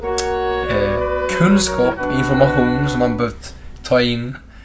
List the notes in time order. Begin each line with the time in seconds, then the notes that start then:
0.00 A#3 F#4 C#5 F#5
0.64 B3 D5
0.99 B4
1.28 F#3 C#5
1.66 A#4
1.79 E4
1.95 B2 D4 F#4 B4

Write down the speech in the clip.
eh, kunskap, information som man behövt ta in.